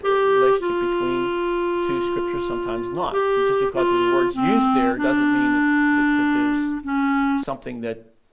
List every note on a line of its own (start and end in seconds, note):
0.03 0.59 G4
0.59 3.06 F4
3.11 3.73 G4
3.73 4.33 F4
4.33 4.95 C4
4.96 6.81 D4
6.83 7.43 C#4